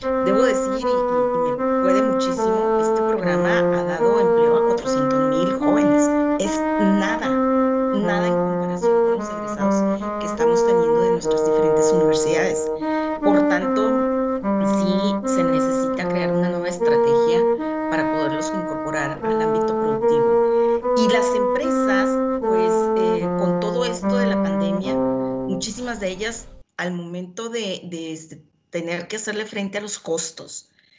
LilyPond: \new Staff \with { instrumentName = "bassoon" } { \time 4/4 \tempo 4 = 75 c'4 b4 c'4 a4 | f4 ais4 c'4 d'4 | dis'4 c'4 f4 ais8 gis8 | g8 gis8 ais4 dis2 |
dis'8 d'8 c'4 g4 c'4 | f4 ais4 dis'2 | a4 ais4 b4 c'4 | a4 f4 g4 c4 | }